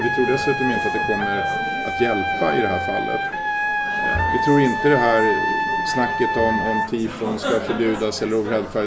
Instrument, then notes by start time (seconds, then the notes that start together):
trumpet
0.00 G#5
1.20 G5
3.31 G#5
4.18 A5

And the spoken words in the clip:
Vi tror dessutom inte att det kommer att hjälpa i det här fallet. Eh, Vi tror inte det här snacket om, om tifon ska förbjudas eller overheadfire.